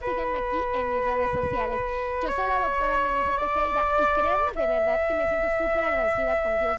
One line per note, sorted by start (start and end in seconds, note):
0.01 2.27 B4
2.27 3.37 C#5
3.37 4.50 D5
4.55 6.77 E5